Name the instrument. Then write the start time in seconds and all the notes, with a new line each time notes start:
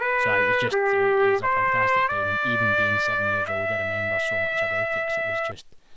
trumpet
0.00 B4
0.71 G4
1.42 C5
2.08 D5
3.46 E5